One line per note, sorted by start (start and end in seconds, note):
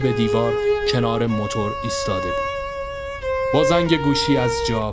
0.00 1.26 G#4
1.28 3.21 C#5
3.21 3.85 C5
3.85 4.82 A#4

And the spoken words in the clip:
به دیوار کنار موتور ایستاده بود. با زنگ گوشی از جا